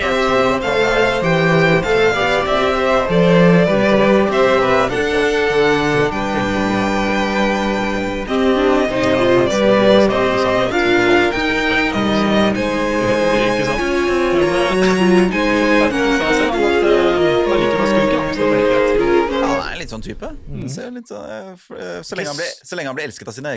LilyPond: <<
  \new Staff \with { instrumentName = "violin" } { \time 4/4 \tempo 4 = 98 e''4 f''4 g''4 f''4 | e''4 d''2 e''4 | fis''2 g''2~ | g''4. dis''2 d''8~ |
d''8 dis''4 f''4 g''4 dis''8~ | dis''8 gis''2. ais''8~ | ais''4 gis''4 fis''4 f''8 dis''8~ | dis''8 cis''4. c''4 ais'8 c''16 cis''16 | }
  \new Staff \with { instrumentName = "violin" } { \time 4/4 c''2.~ c''8 d''8~ | d''8 c''4. b'4 c''8 b'8 | a'2 b'2~ | b'4. g'4 c''4 b'8~ |
b'8 c''4 ais'2~ ais'8~ | ais'8 c''2 cis''4.~ | cis''4 c''4 ais'4 gis'4 | ais'2 gis'2 | }
  \new Staff \with { instrumentName = "viola" } { \time 4/4 g'4 a'4 g'4 a'8 g'8~ | g'4 a'4 g'2 | d'1~ | d'4. c'8 d'8 dis'8 f'8 g'8~ |
g'4. f'4 dis'4.~ | dis'2~ dis'8 f'4. | fis'8 f'8 dis'4 cis'8 dis'8 f'4~ | f'4 dis'2 f'8 cis'8 | }
  \new Staff \with { instrumentName = "cello" } { \time 4/4 c'4 a4 e4 a8 b8 | c'4 f4 g4 c'4 | d'4 d4 g2~ | g4. c'4 c4 g8~ |
g8 c'4 d'4 dis'4 g8~ | g8 gis2 cis'8 c'8 ais8 | fis4 gis4 ais8 c'8 cis'8 c'8 | ais8 gis8 g8 dis8 gis8 ais8 cis'8 ais8 | }
>>